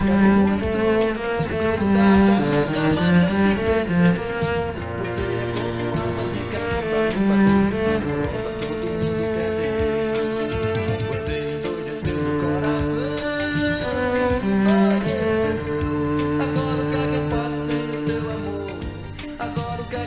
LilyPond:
\new Staff \with { instrumentName = "cello" } { \time 4/4 \tempo 4 = 101 g4 a4 ais8 a8 g4 | d8 dis8 f8 g8 a8 f8 ais4 | ais,2. ais8 a8 | g4 a8 d8 a2~ |
a1~ | a16 d2 d'4 b8.~ | b16 g4 a4 d4.~ d16~ | d1 | }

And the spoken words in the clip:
quero muito. Grudar pra nunca mais eu te perder. Você é como água de cacimba Limpa, doce, saborosa Todo mundo quer beber. Você endoideceu meu coração que eu faço sem o teu amor? Agora o que é